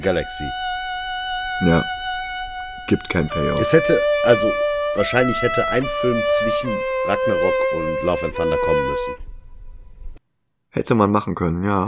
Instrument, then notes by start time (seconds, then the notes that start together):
violin
0.00 F#5
3.30 D5
4.97 E5
5.82 D5
6.64 C5
8.34 B4